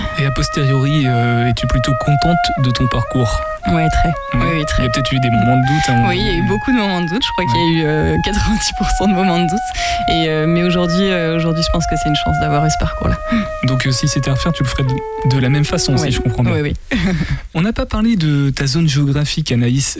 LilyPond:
\new Staff \with { instrumentName = "flute" } { \time 4/4 \tempo 4 = 117 dis''2 f''4 dis''4 | f''4 cis''4 dis''4 f''4 | cis''4 dis''4 f''4 g''4 | gis''2 ais''4 gis''4~ |
gis''4 fis''2 f''4 | dis''2. f''4~ | f''4 dis''2 cis''4~ | cis''4 a'4 gis'8 fis'4. | }